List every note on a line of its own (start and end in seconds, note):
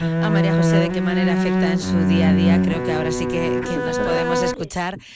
0.00 0.89 E3
0.89 1.80 F#3
1.81 2.71 F#2
2.71 3.62 B2
3.64 4.54 B3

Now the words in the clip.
a, María José de qué manera afecta en su día a día. Creo que ahora sí que, nos podemos escuchar.